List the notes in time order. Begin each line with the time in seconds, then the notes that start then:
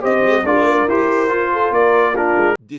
0.00 C4 G4 C5 D#5
0.44 D4 F4 A#4 D5
0.87 E4 G4 C5
1.29 F4
1.52 A4
1.71 A#3 A#4 D5
2.13 D4 F4 A#4
2.36 G#3